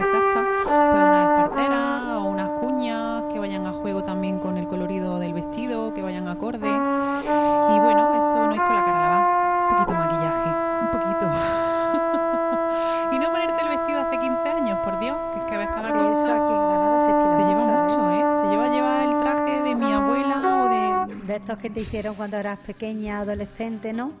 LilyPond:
\new Staff \with { instrumentName = "trombone" } { \time 4/4 \tempo 4 = 91 g'4 d'4~ d'16 cis'8. d'4~ | d'1~ | d'2 cis'4 d'4~ | d'4 f'2 e'4~ |
e'1~ | e'1 | d'1~ | d'2 cis'4 fis'4 | }